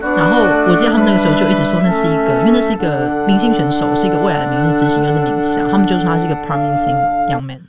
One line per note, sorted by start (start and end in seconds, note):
0.00 0.48 B3
0.00 1.82 D4
0.00 0.92 F#4
0.00 0.92 D5
0.48 0.94 A3
0.92 1.85 G3
0.92 1.84 B4
0.92 2.76 E5
1.82 2.77 A3
1.82 2.75 C#4
1.82 7.38 A4
2.77 7.40 D3
2.77 7.40 D4
2.77 6.47 F#5
6.47 7.39 F5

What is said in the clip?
然后我记得他们那个时候就一直说那是一个，因为那是一个明星选手，是一个未来的明日之星，又是名校，他们就说他是一个 promising young man。